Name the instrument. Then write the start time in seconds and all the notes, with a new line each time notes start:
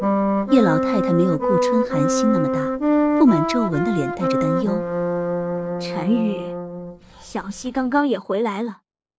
bassoon
0.00 G3
0.46 C4
1.38 B3
1.89 C4
2.79 D4
3.26 E4
3.71 F4
4.19 C4
4.64 F3